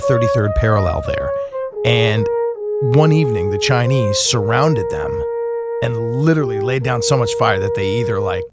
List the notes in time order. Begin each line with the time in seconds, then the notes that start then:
0.00 C#5
0.42 D#5
1.05 C#5
1.51 C5
1.72 G#4
2.13 A#4
2.55 G#4
3.82 C5
4.25 A#4
6.37 G4
6.81 A#4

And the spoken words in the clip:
33rd parallel there. And one evening the Chinese surrounded them and literally laid down so much fire that they either like